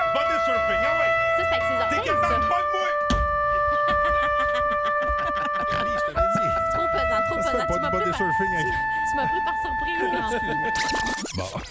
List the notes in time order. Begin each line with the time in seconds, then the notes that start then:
0.00 E5
2.07 D5
6.15 E5
8.17 A5